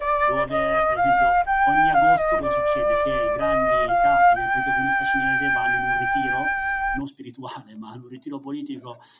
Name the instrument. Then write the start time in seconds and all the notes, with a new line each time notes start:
flute
0.00 D5
0.49 D#5
0.96 F5
1.46 G5
1.94 F5
2.17 D#5
2.41 D5
3.38 D#5
3.87 F5
4.34 G5